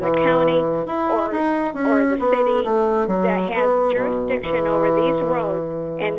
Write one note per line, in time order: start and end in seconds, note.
0.00 0.85 E3
0.85 1.30 E4
1.31 1.74 D#4
1.74 2.18 C#4
2.19 2.63 B3
2.64 3.07 A3
3.07 3.51 F#3
3.53 3.94 B3
3.94 4.38 B2
4.42 6.18 E3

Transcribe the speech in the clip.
the county or or the city that has jurisdiction over these roads, and